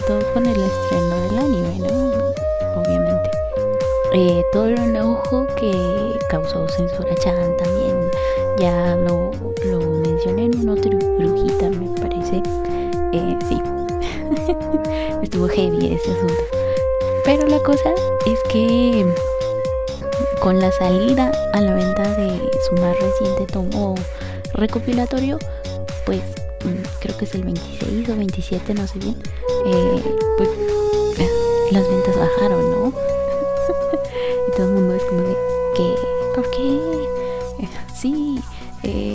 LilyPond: \new Staff \with { instrumentName = "horn" } { \time 4/4 \tempo 4 = 51 c''4. cis''8 dis''4 c''4 | cis''2 c''2 | ais'4 g'4 f'2 | dis'4 gis'8 ais'8 c''2~ |
c''4 cis''4 dis''4 c''4 | cis''1~ | cis''4 b'8 a'8 gis'8 ais'8 b'4 | cis''4 b'2. | }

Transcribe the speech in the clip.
todo con el estreno del anime, ¿no? Obviamente. Eh, todo el enojo que causó Censura Chan también ya lo, lo mencioné en una otra brujita, me parece. Eh, sí, estuvo heavy ese asunto. Pero la cosa es que con la salida a la venta de su más reciente tomo recopilatorio, pues mm, creo que es el 26 o 27, no sé bien, eh, pues eh, las ventas bajaron, ¿no? y todo el mundo es como de, ¿qué? ¿Por qué? Eh, sí,